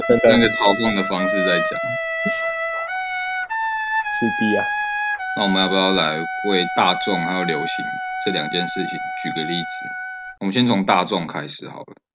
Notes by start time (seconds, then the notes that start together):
0.00 E5
1.16 D#5
1.72 E5
2.87 F#5
3.49 A5
4.04 G#5
5.17 F#5